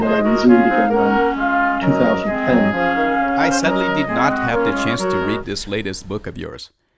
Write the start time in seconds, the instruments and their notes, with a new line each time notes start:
0.00 bassoon G#3, clarinet G#4, oboe C5, flute D#5
0.21 clarinet F#4, oboe A#4
0.45 bassoon C#4, clarinet F4, oboe G#4, flute F5
0.68 bassoon C4, clarinet D#4
0.88 bassoon A#3, clarinet C#4, oboe A#4, flute F#5
1.35 bassoon G#3, oboe F4, flute F5
1.81 bassoon F#3, oboe A#4, flute D#5
2.26 bassoon G#3, clarinet C4, oboe G#4
2.50 bassoon F#3
2.71 bassoon F3, clarinet C#4, flute F5
2.94 bassoon D#3
3.19 bassoon C#3
3.40 oboe A#4
3.50 oboe C5
3.61 bassoon F#3, oboe A#4, flute D#5
4.06 bassoon G#3, clarinet C4, oboe G#4
4.30 oboe F#4
4.49 bassoon A#3, clarinet C#4, oboe F4, flute C#5
4.73 bassoon G#3
4.97 bassoon F#3, clarinet F#4, oboe A#4
5.19 bassoon G#3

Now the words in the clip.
then I resumed again around 2010. I sadly did not have the chance to read this latest book of yours.